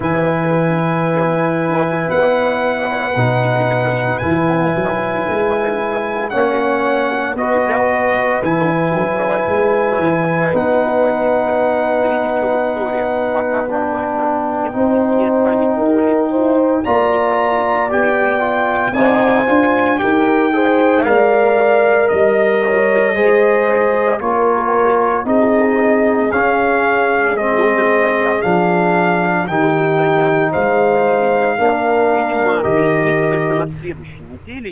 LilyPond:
<<
  \new Staff \with { instrumentName = "trumpet" } { \time 4/4 \tempo 4 = 57 gis''2 fis''2 | gis''2 fis''4 dis''4 | gis''2 fis''2~ | fis''4 g''2. |
ais''4 g''4 gis''4 g''4 | f''4 dis''2 cis''4 | dis''4 f''4 dis''4 f''4 | g''4 f''2 dis''4 | }
  \new Staff \with { instrumentName = "horn" } { \time 4/4 b'1~ | b'2 cis''4 b'4~ | b'1~ | b'2 c''4 ais'8 c''8 |
d''2 c''4 ais'8 c''8 | d''4 dis''8 cis''8 c''4 ais'4 | gis'1 | g'4 c''4 ais'2 | }
  \new Staff \with { instrumentName = "trombone" } { \time 4/4 e'2. dis'4 | e'2 cis'4 fis'4 | e'2 dis'2~ | dis'4 d'4 dis'2 |
f'4 g'8 f'8 dis'8 f'8 g'8 gis'8 | ais'2 gis'4 f'4 | dis'4 cis'4 c'4 d'4 | dis'2 d'4 g'4 | }
  \new Staff \with { instrumentName = "tuba" } { \time 4/4 e2 b4 b,4 | e8 fis8 gis4 ais4 b4 | e8 fis8 gis8 e8 b2~ | b2 c'4 dis'4 |
ais4 b4 c'8 d'8 dis'4 | gis4 g4 gis4 ais4 | c'4 cis'4 gis4 f4 | dis4 gis4 ais4 dis4 | }
>>